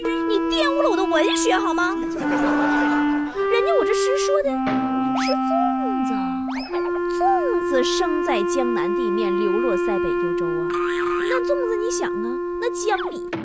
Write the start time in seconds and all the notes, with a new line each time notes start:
0.00 E4
2.19 D4
3.34 G4
4.43 C4
6.68 F4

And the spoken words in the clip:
你玷污了我的文学好吗？人家我这诗说的是粽子，粽子生在江南地面，流落塞北幽州啊。那粽子你想啊，那江米